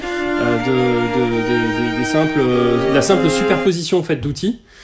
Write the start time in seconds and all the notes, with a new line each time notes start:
0.00 D4 F4 F5
0.58 A#3 A#4
1.31 D#4 G5
2.47 A#3 C#4 G4 D#5
3.07 C4 G#4 F5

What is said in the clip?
de, la simple superposition en fait d'outils,